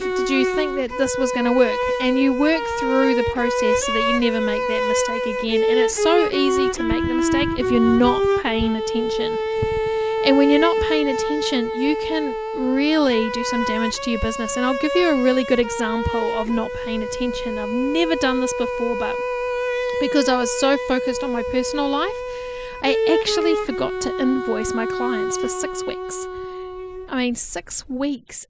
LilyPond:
\new Staff \with { instrumentName = "violin" } { \time 4/4 \tempo 4 = 71 fis'4 b'2 ais'4 | b'8 cis''8 b'4. a'8 gis'8 fis'8 | e'4 fis'8 g'8 a'2~ | a'2.~ a'8 b'8~ |
b'8 cis''2 ais'4 b'8~ | b'1~ | b'2. a'8 gis'8 | fis'1 | }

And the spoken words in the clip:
did you think that this was going to work? And you work through the process so that you never make that mistake again. And it's so easy to make the mistake if you're not paying attention. And when you're not paying attention, you can really do some damage to your business. And I'll give you a really good example of not paying attention. I've never done this before, but because I was so focused on my personal life, I actually forgot to invoice my clients for six weeks. I mean, six weeks